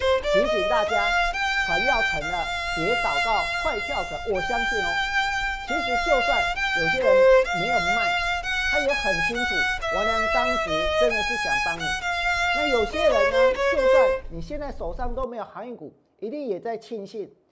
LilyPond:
\new Staff \with { instrumentName = "violin" } { \time 4/4 \tempo 4 = 135 c''8 d''8 dis''4 f''4 g''4~ | g''4 f''2.~ | f''4.~ f''16 g''2~ g''16~ | g''8. f''2 g''4 c''16~ |
c''8. f''2~ f''16 fis''4 | gis''4 fis''4 e''2 | dis''4 gis''4. fis''8 f''4~ | f''4 dis''8 cis''8 c''8 cis''8 c''4 | }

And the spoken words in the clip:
提醒大家，船要沉了，别祷告，快跳船。我相信哦，其实就算有些人没有卖，他也很清楚，王良当时真的是想帮你。那有些人呢，就算你现在手上都没有航运股，一定也在庆幸。